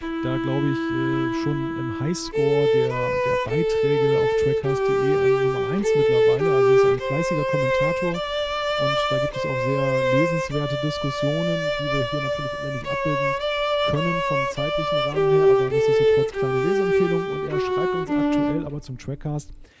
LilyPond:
\new Staff \with { instrumentName = "violin" } { \time 4/4 \tempo 4 = 103 e'1 | a'4 b'4 a'2 | g'2 a'4 g'4 | c''2 d''2 |
c''2 d''2~ | d''2 cis''4 d''4 | cis''4 d''4 g'4 a'4 | g'2 fis'4 d'4 | }